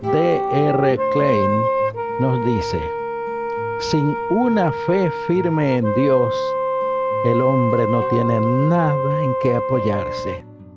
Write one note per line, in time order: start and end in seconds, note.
0.00 0.96 G4
0.96 1.93 C5
1.93 5.80 A#4
5.81 10.40 C5